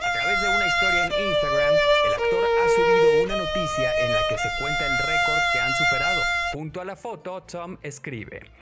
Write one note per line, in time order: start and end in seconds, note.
0.00 1.09 F5
1.10 2.17 D5
2.17 3.26 A#4
3.29 4.37 D#5
4.37 6.55 F5